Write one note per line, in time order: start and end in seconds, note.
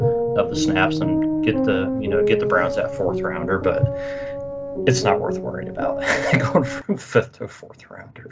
0.00 0.51 A#3
0.52 1.01 D#3
1.01 1.52 D#4
1.52 2.03 C4
2.06 2.56 G#3
2.56 3.07 C#4
3.07 3.59 F#3
3.61 4.75 C#4
4.75 5.01 F#3
5.01 5.26 G#3
5.26 5.77 F#3
5.78 6.81 C#4